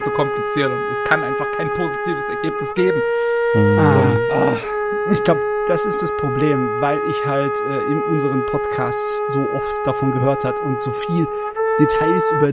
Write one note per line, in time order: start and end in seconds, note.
0.00 2.76 G#4
2.76 4.61 A#4
4.61 11.53 G#4
11.55 12.46 A4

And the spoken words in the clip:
zu kompliziert und es kann einfach kein positives Ergebnis geben. Mhm. Ah, ah. Ich glaube, das ist das Problem, weil ich halt äh, in unseren Podcasts so oft davon gehört hat und so viel Details über